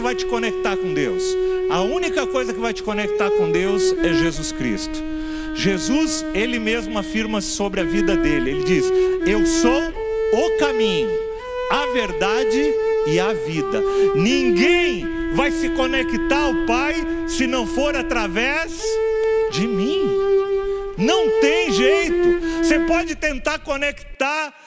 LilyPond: \new Staff \with { instrumentName = "viola" } { \time 4/4 \tempo 4 = 83 fis'1 | gis'4 fis'8 e'8 dis'2~ | dis'2~ dis'8. e'4 fis'16~ | fis'8. e'4 a'2 b'16~ |
b'8. a'2 g'4 f'16~ | f'8. e'2.~ e'16~ | e'2 a'4 g'4~ | g'4 a'4 g'8 f'8 e'4 | }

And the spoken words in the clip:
vai te conectar com Deus. A única coisa que vai te conectar com Deus é Jesus Cristo. Jesus, ele mesmo afirma sobre a vida dele: ele diz, Eu sou o caminho, a verdade e a vida. Ninguém vai se conectar ao Pai se não for através de mim. Não tem jeito. Você pode tentar conectar.